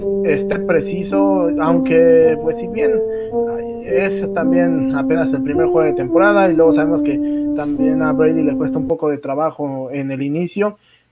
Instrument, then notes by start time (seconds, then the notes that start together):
tuba
0.00 G3
1.10 D4
1.64 C4
2.22 A#3
2.75 A3
3.30 A#3
3.88 G3
4.40 C4
5.54 F4
6.08 E4
6.63 D4
7.77 C4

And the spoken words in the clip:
esté preciso, aunque pues si bien es también apenas el primer juego de temporada y luego sabemos que también a Brady le cuesta un poco de trabajo en el inicio.